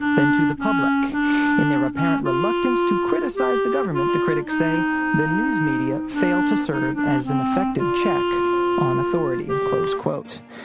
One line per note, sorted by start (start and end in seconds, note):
0.00 0.56 D4
0.57 1.11 C#4
1.11 1.93 D4
1.93 2.21 C#4
2.22 3.33 F4
3.33 3.89 G4
3.91 4.44 F4
4.44 6.11 D#4
6.11 6.67 D4
6.68 6.94 D#4
6.94 7.21 D4
7.22 7.76 C4
7.76 9.42 F4
9.46 10.01 G4